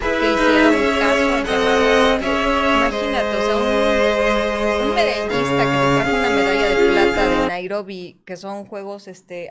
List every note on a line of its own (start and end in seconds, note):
0.00 0.37 E4
0.00 1.44 G#4
0.00 0.71 B4
0.00 1.44 E5
0.37 0.72 D#4
0.71 1.45 C#4
0.71 1.44 C#5
1.44 2.20 C4
1.44 2.17 A4
1.44 2.19 D#5
1.44 2.17 F#5
2.20 2.89 C#4
2.20 6.04 G#4
2.20 2.91 C#5
2.20 2.91 E5
2.89 5.27 G#3
2.89 5.29 C5
2.89 5.29 D#5
5.29 6.04 C#3
5.29 6.04 C#5
5.29 7.48 F5
6.04 6.77 C#4
6.04 7.14 C#4
6.04 7.49 G#4
6.77 7.13 F4
7.15 7.49 C4
7.15 7.49 D#4